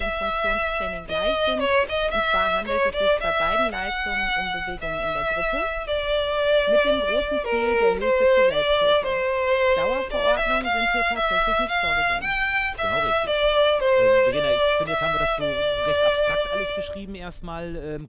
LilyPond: \new Staff \with { instrumentName = "violin" } { \time 4/4 \tempo 4 = 113 e''2 dis''4 cis''8 dis''8 | e''4 cis''8 d''8 e''4 fis''4~ | fis''4 e''2 d''4~ | d''2 ais'4 c''4 |
d''4 c''2 d''8 e''8 | f''4 e''4 f''4 g''4 | e''4 d''4 c''4 d''4 | e''4 d''2. | }